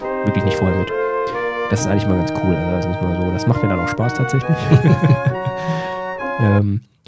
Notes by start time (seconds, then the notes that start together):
0.00 C4 D#4 G4 C5
0.42 A#3
0.87 A3 F4 C5
1.31 A#3 A#4 D5
1.75 D#3 D#4 G5
3.04 D#4
3.52 D4 F4 F5
3.98 D#4 F#4 F#5
4.16 A#3
4.40 B3 D#5 G#5
4.63 G#3
4.84 C#4 F4 C#5
5.28 F#3 F#4 A#5
6.18 C#4 F4 G#5
6.39 B4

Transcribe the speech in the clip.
wirklich nicht vorher mit. Das ist eigentlich mal ganz cool. Also das ist mal so, das macht mir dann auch Spaß tatsächlich. ähm,